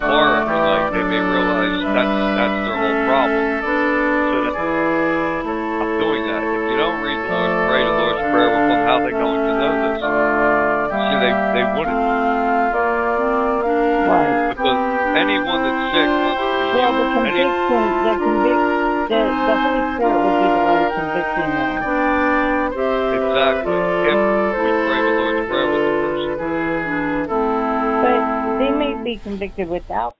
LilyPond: <<
  \new Staff \with { instrumentName = "flute" } { \time 4/4 \tempo 4 = 66 d''2 e''2 | d''2 cis''2 | d''4 f''4 e''4 d''4 | e''4 f''4 d''4 f''4 |
g''2. a''4 | ais''4 gis''4 f''4 g''4~ | g''4 e''4 d''4 c''4 | b'2 a'2 | }
  \new Staff \with { instrumentName = "oboe" } { \time 4/4 fis'8 g'8 a'4 b'4 a'4~ | a'4 gis'4 a'2~ | a'2~ a'8 g'8 f'4 | g'4 f'2 ais'8 gis'8 |
g'4 c''2. | ais'4 c''4 ais'4. c''8 | d''4 c''8 b'8 a'2~ | a'4 gis'4 e'2 | }
  \new Staff \with { instrumentName = "clarinet" } { \time 4/4 a4 d'2 cis'4 | d'4 e'2. | a4 d'4 cis'4 a4 | ais4 c'4 ais8 c'8 d'4 |
c'8 d'8 e'8 f'8 g'8 e'8 f'4~ | f'4 dis'4 f'4 dis'4 | d'4 g'4 f'4 e'4 | f'4 e'8 d'8 c'2 | }
  \new Staff \with { instrumentName = "bassoon" } { \time 4/4 d8 e8 fis4 g4 a4 | b4 e4 a2 | f8 e8 d4 a4 d4 | g4 a4 ais2 |
b4 c'8 d'8 e'8 c'8 f'8 e'8 | d'4 c'4 d'4 dis'4 | b4 c'4 f8 g8 a4 | d4 e4 a2 | }
>>